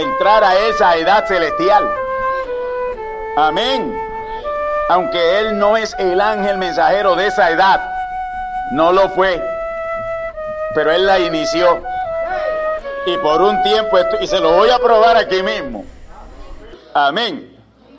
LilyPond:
\new Staff \with { instrumentName = "flute" } { \time 4/4 \tempo 4 = 122 c''4 d''4 e''4 d''4 | c''4 b'4 a'2~ | a'4 d''4 e''2 | fis''1~ |
fis''2. e''4~ | e''4 dis''2 e''4 | fis''8 e''8 dis''4 cis''4 fis''4 | e''4 d''4 b'4 cis''4 | }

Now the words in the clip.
entrar a esa edad celestial. Amén. Aunque Él no es el ángel mensajero de esa edad, no lo fue, pero Él la inició. Y por un tiempo, y se lo voy a probar aquí mismo. Amén